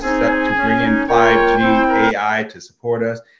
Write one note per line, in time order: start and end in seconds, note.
0.00 0.54 C4
0.00 0.54 D#4
0.00 1.05 G#4
0.00 1.07 G#5
0.54 0.80 C#4
0.54 1.07 C#4
0.81 1.07 D#4
1.07 1.60 A#3
1.07 1.60 F4
1.07 1.59 C#5
1.07 2.11 G5
1.59 2.11 C4
1.59 2.11 E4
1.59 1.85 C5
1.88 2.11 A#4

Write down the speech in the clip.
to bring in 5G, AI to support us.